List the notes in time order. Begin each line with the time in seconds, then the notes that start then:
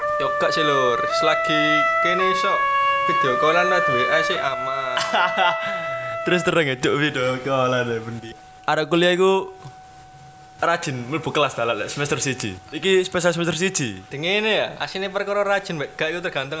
0.00 D5
1.09 E5
2.18 C#5
3.24 D5
4.34 E5
6.53 F#5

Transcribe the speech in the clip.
Yo gak sih lur, selagi kene sok video callan atau WA sih aman. Terus terang ya cuk video call ada bendi. Ada kuliah iku rajin mlebu kelas dalan semester siji. Iki spesial semester siji. Dingin ya, asine perkara rajin mek gak iku tergantung